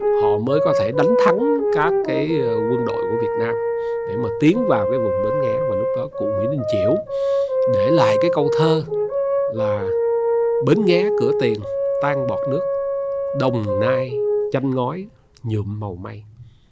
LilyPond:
\new Staff \with { instrumentName = "horn" } { \time 4/4 \tempo 4 = 132 gis'4 cis''4 b'4 ais'8 gis'8 | g'8 dis'8 ais'2.~ | ais'2 c''2~ | c''4. cis''4 dis''4 cis''8~ |
cis''8 c''2 ais'4 gis'8 | cis''4 c''8 ais'2 gis'8~ | gis'4. cis''2~ cis''8~ | cis''2 c''4 gis'4 | }